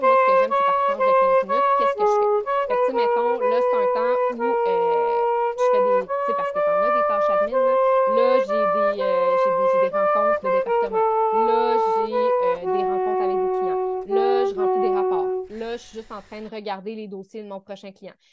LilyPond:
\new Staff \with { instrumentName = "saxophone" } { \time 4/4 \tempo 4 = 124 c''4 cis''4 c''4 cis''4 | gis'4 cis''8 b'8 ais'4 b'4~ | b'4 ais'2~ ais'8 b'8~ | b'8 cis''4 d''2 c''8~ |
c''4. d''4 c''4.~ | c''8 d''4 c''8 ais'8 a'4.~ | a'4 b'4 fis'2~ | fis'4 g'4 fis'2 | }